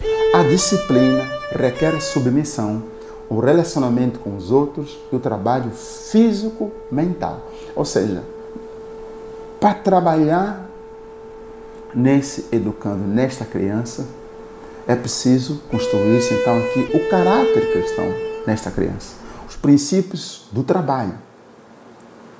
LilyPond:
\new Staff \with { instrumentName = "violin" } { \time 4/4 \tempo 4 = 103 a'4 d''2 cis''4 | a'1~ | a'1~ | a'1~ |
a'1~ | a'1~ | a'2. b'4~ | b'4 a'2. | }